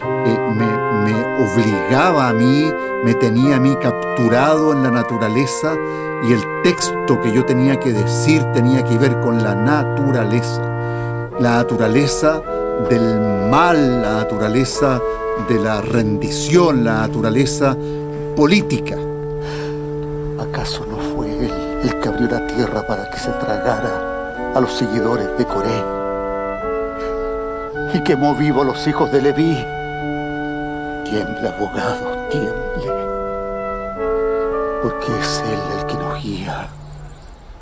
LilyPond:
<<
  \new Staff \with { instrumentName = "trumpet" } { \time 4/4 \tempo 4 = 53 c''2. dis''4 | d''8 c''2~ c''8 ais'4~ | ais'2 dis''4 e''4~ | e''4 cis''4 fis''2~ |
fis''2. e''8 fis''8~ | fis''2~ fis''8 e''4.~ | e''8 fis''2.~ fis''8~ | fis''4 e''4. d''4. | }
  \new Staff \with { instrumentName = "horn" } { \time 4/4 g'8 gis'8 g'4 f'8 g'8 a'4 | ais'2 a'4 f'4~ | f'2 fis'4 e'4~ | e'4 a'2.~ |
a'1~ | a'8 cis''4 fis'4 b'4 a'8~ | a'1 | b'2 a'2 | }
  \new Staff \with { instrumentName = "trombone" } { \time 4/4 dis'8 f'8 dis'8 d'8 c'4 f'4~ | f'4 g'4 f'8 dis'8 d'4~ | d'2 ais4 b4~ | b4 e'4 d'2~ |
d'1~ | d'8 cis'4 d'2 cis'8~ | cis'8 d'2.~ d'8~ | d'2 cis'4 fis'4 | }
  \new Staff \with { instrumentName = "tuba" } { \time 4/4 c4 c'8 ais8 a8 g8 f4 | ais4 dis4 f4 ais,4~ | ais,2 fis4 gis4~ | gis4 a4 d2~ |
d2~ d8 d'4. | cis'8 b8 ais8 b8 a8 g4 a8~ | a8 d2 d'4 cis'8 | b8 a8 g4 a4 d4 | }
>>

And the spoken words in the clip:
eh, me, me obligaba a mí, me tenía a mí capturado en la naturaleza y el texto que yo tenía que decir tenía que ver con la naturaleza. La naturaleza del mal, la naturaleza de la rendición, la naturaleza política. ¿Acaso no fue él el que abrió la tierra para que se tragara a los seguidores de Coré? Y quemó vivo a los hijos de Leví. Tiemble, abogado, tiemble. Porque es él el que nos guía.